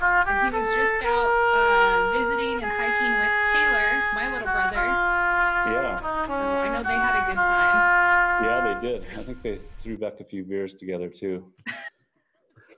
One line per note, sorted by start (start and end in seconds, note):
0.00 0.25 F4
0.25 0.51 G4
0.52 1.03 A4
1.03 2.61 A#4
2.61 4.44 G#4
4.44 4.70 F#4
4.74 6.01 F4
6.01 6.27 D#4
6.27 6.80 C#4
6.83 7.34 F#4
7.34 8.92 F4